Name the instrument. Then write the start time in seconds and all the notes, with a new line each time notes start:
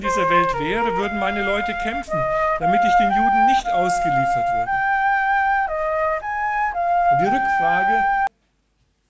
flute
0.03 C5
0.53 A#4
1.02 F5
2.07 D#5
2.60 F5
3.09 G5
3.64 F5
4.66 G5
5.67 D#5
6.21 G#5
6.73 F5
7.25 G5